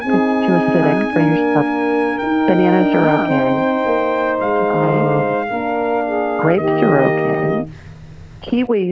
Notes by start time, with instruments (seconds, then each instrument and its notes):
0.00 tuba C4, horn D#4, saxophone G#4, trumpet G#5
1.11 horn A#3, tuba D4, saxophone A#4
2.18 horn D#4, tuba D#4, trumpet G5
2.76 tuba D4
3.27 tuba C4, saxophone C5
3.85 tuba A#3
4.40 tuba G#3, trumpet F5
5.49 tuba A#3, horn D4, saxophone A#4
6.04 saxophone G#4
6.56 tuba D#3, horn A#3, saxophone G4, trumpet D#5